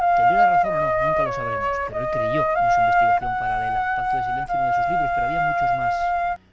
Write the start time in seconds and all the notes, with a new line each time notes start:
0.00 F5
0.64 D#5
1.25 C#5
1.91 D#5
2.55 F5
3.19 F#5
4.47 F5